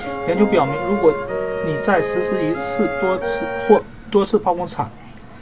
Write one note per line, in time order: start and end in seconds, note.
0.00 0.33 C#4
0.00 0.62 G#4
0.00 1.26 F5
0.33 0.64 C4
0.33 0.66 D#4
0.62 0.93 A#3
0.62 1.28 F4
0.62 1.88 C#5
0.93 1.25 G#3
1.27 1.90 F#3
1.27 1.91 A#4
1.27 2.54 D#5
1.92 2.54 G#3
1.92 3.20 G#4
1.92 2.56 C5
2.54 3.17 C#4
2.54 3.79 C#5
2.54 3.17 F5
3.20 3.79 A#3
3.20 3.79 A#4
3.20 3.79 G5